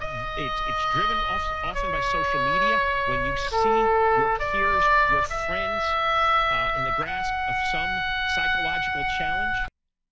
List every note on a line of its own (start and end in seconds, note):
0.00 1.74 D#5
1.74 3.50 C#5
3.51 4.39 A4
4.39 5.27 D5
5.29 7.05 E5
7.06 9.68 F#5